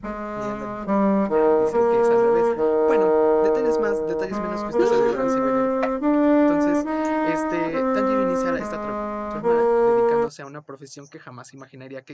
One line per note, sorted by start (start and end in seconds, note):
0.03 0.86 G#3
0.86 1.29 G3
1.29 1.71 D#3
1.71 2.56 A#3
2.56 4.27 D#3
4.30 4.71 G#3
4.71 5.14 A#3
5.15 6.00 C4
6.00 6.84 D4
6.84 7.70 D#4
7.72 8.58 C4
8.58 9.42 G#3
9.42 10.28 A#3